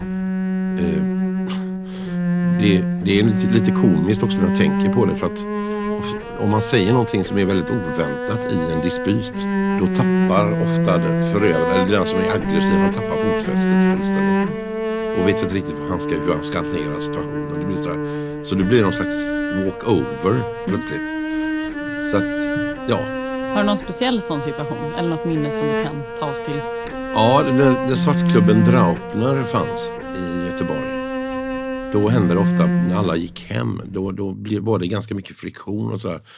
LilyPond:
\new Staff \with { instrumentName = "cello" } { \time 4/4 \tempo 4 = 58 fis2 f4 fis4 | g4 gis4 ais4 b4~ | b4 g8 fis8 e4 b8 a8 | g8 a8 fis8 g8 a4 d4~ |
d2 d'4 ais4 | dis'4 d'4 c'4 ais4~ | ais8 a8 ais4 c'4 f4 | ais4 c'2 f4 | }